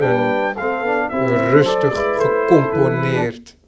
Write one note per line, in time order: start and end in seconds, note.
0.00 0.57 G3
0.00 0.54 D4
0.00 0.53 B4
0.00 0.55 G5
0.53 0.81 A3
0.53 0.85 C4
0.53 1.08 A4
0.53 1.09 F5
0.81 1.08 B3
0.81 1.11 D4
1.09 1.60 C4
1.09 1.64 E4
1.09 1.35 G4
1.09 1.63 E5
1.35 1.89 C5
1.60 1.87 F#3
1.60 1.91 A4
1.66 2.19 D5
1.91 2.15 G#3
1.91 3.15 E4
1.91 2.46 B4
2.15 2.69 A3
2.15 2.71 C5
2.46 2.99 A4
2.71 3.26 E3
2.71 3.25 B4
2.99 3.26 G#4
3.15 3.26 D4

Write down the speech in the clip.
een rustig gecomponeerd